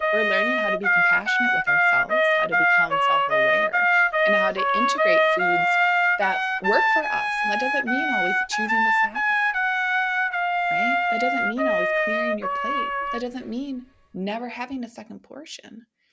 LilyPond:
\new Staff \with { instrumentName = "trumpet" } { \time 4/4 \tempo 4 = 145 dis''2 f''4 fis''4 | f''4 dis''4 f''4 cis''4 | dis''4 f''4 dis''4 cis''4 | dis''4 f''2 fis''4 |
a''4 gis''2 fis''4~ | fis''8 gis''8 a''4 gis''4 fis''4~ | fis''4 f''2. | dis''2 cis''2 | }